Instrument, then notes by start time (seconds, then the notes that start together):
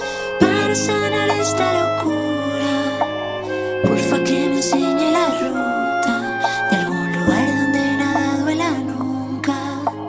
clarinet
0.00 C5
1.02 D5
1.37 E5
2.07 D5
3.46 C5
4.80 E5
5.53 F5
6.21 G5
6.90 A5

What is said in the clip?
Para sanar esta locura, porfa que me enseñe la ruta de algún lugar donde nada duela nunca.